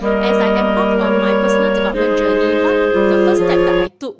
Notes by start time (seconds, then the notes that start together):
0.00 G3 A#3 A#4 D#5
0.98 C#5
1.93 G#3 D#4 G#4 C5
2.92 G3 F4
3.37 F3 C#5